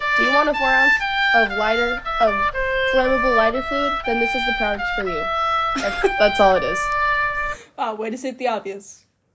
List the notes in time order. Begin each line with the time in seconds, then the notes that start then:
0.00 D5
0.53 A5
0.99 G5
1.49 F5
2.04 E5
2.26 D5
2.53 C5
3.03 D5
3.53 E5
4.03 G5
4.78 F5
5.05 E5
5.79 F5
6.06 G5
6.54 D5